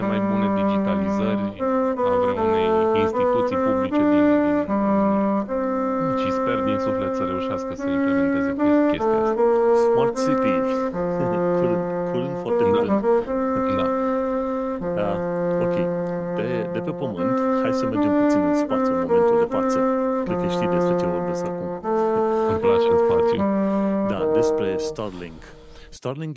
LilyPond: \new Staff \with { instrumentName = "bassoon" } { \time 4/4 \tempo 4 = 77 g2 c'8 b8 a4 | b8 c'8 d'4 g4 c'4~ | c'2 cis'4 d'8 a8 | ais4 c'4 f2 |
ais8 g16 ais16 c'2 f4~ | f2 c'4 d'4 | c'8 ais8 c'4 f2 | a4 ais4 g4 dis4 | }